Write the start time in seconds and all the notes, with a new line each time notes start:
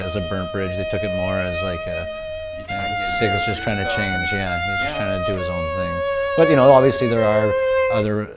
0.00 D#5
2.67 F5
3.57 F#5
4.45 F5
4.92 D#5
5.36 C#5
7.15 C5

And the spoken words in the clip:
as a burnt bridge. They took it more as like a You're yeah, trying to get Sig's just trying to change. Yeah, he's just trying to do his own thing. But you know, obviously there are other